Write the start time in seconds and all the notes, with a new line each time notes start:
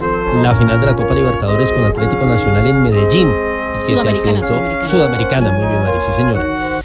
0.00 F3 C4 A4 C5
0.24 C#4
0.34 D#4
0.47 A#2 C#4 F4 A#4
0.96 A#3 C#5
1.44 G#3 C4 G#4 D#5
1.71 F#3
1.96 F3 C#4 F5
2.21 D#3
2.44 C#3
2.91 G#3 C4 D#5
4.39 C#4 F5
4.87 A#3 A#4 F#5
5.14 C5
5.36 F3 C#5 G#5
5.60 D#4
5.85 A#3 F4
6.34 D#3 F#4 F#5
6.59 C5